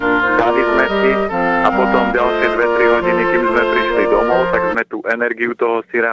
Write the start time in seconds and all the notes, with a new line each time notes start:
0.00 A#2 D4 F4 A#4
0.21 D#4 C5
0.41 A#3 F4 A#4 D5
0.65 A3
0.87 G3 G4 D#5
1.28 F3 C4 A4 F5
1.70 G3 A#4
2.15 A3 F4 C5 D#5
2.59 A#3 A#4 D5
3.00 F3 A4 C5
3.44 A3 C5
3.87 A#3 D5
4.10 A#4
4.30 F3 C5
4.54 A4
4.65 D#4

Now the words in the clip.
dali sme si a potom ďalšie 2-3 hodiny, kým sme prišli domov, tak sme tú energiu toho syra